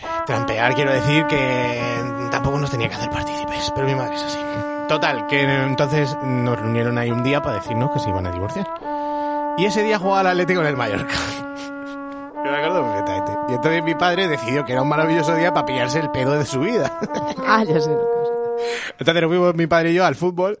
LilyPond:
\new Staff \with { instrumentName = "trombone" } { \time 4/4 \tempo 4 = 102 e'8 cis'8 d'2 cis'4~ | cis'4 d'2.~ | d'1 | e'4 d'4 e'4 d'4~ |
d'4 cis'2.~ | cis'4 d'2. | e'4 d'2. | e'4 d'8 c'8 ais2 | }